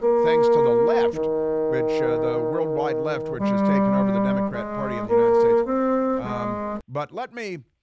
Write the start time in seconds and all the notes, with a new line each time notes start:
0.00 A#3
1.12 D#3
3.38 G3
4.52 G#3
5.08 A#3
5.64 C4
6.23 G#3